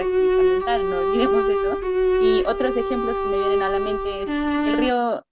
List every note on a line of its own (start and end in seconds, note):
0.00 0.60 F#4
0.60 1.82 G4
1.82 2.43 F#4
2.45 4.27 G4
4.27 4.88 D4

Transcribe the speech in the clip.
activista ambiental, no olvidemos eso. Y otros ejemplos que me vienen a la mente es el río,